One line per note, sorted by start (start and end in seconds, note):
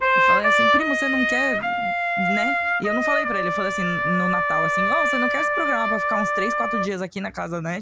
0.00 0.41 C5
0.43 0.79 D5
0.79 1.60 D#5
1.62 2.83 F5
2.84 3.24 D#5
3.24 6.89 D5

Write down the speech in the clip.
E falei assim, primo, você não quer, né? E eu não falei para ele, eu falei assim, no Natal, assim, ô, oh, você não quer se programar pra ficar uns 3, 4 dias aqui na casa, né?